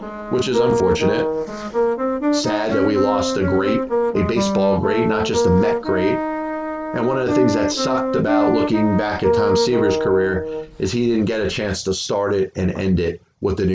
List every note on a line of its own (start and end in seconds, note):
0.00 0.48 G#3
0.52 0.98 A#3
0.98 1.46 D#3
1.46 1.70 G#3
1.72 1.96 A#3
1.96 2.20 C4
2.20 2.43 D4
2.43 2.67 D#4
2.69 2.93 C#4
2.93 3.40 C4
3.40 3.62 C#4
3.62 3.86 C4
3.89 4.13 A#3
4.13 4.34 G#3
4.34 4.81 G3
4.81 5.29 A3
5.32 5.80 A#3
5.84 7.26 D#4
7.26 7.75 D4
7.76 8.24 C4
8.25 8.71 D4
8.71 9.20 D#4
9.22 9.69 A#3
9.69 10.66 D#3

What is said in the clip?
which is unfortunate. Sad that we lost a great, a baseball great, not just a Met great. And one of the things that sucked about looking back at Tom Seaver's career is he didn't get a chance to start it and end it with the New